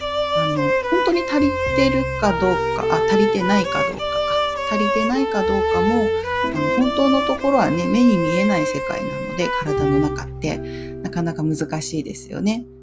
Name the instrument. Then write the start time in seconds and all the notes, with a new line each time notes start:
violin
0.00 D5
0.56 C5
0.83 B4
1.13 C5
2.22 A#4
2.81 A4
3.39 B4
3.63 C#5
3.98 D5
4.55 C#5
5.13 A4
6.23 B4
6.55 C5
6.81 D5
7.39 C5
9.40 B4
9.66 G4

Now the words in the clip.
あの本当に足りてるかどうかあ足りてないかどうかか足りてないかどうかもあの本当のところはね目に見えない世界なので体の中ってなかなか難しいですよね。